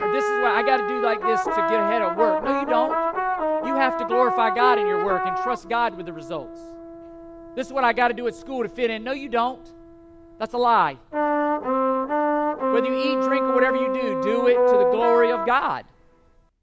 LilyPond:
\new Staff \with { instrumentName = "trombone" } { \time 4/4 \tempo 4 = 124 gis'2~ gis'8 fis'8 e'4~ | e'8 dis'8 cis'8 dis'8 e'8 fis'8 dis'8 e'8~ | e'8 fis'4 gis'4 fis'4 e'8~ | e'1~ |
e'1~ | e'2. d'4 | c'4 d'4 c'2~ | c'2 b4 e'4 | }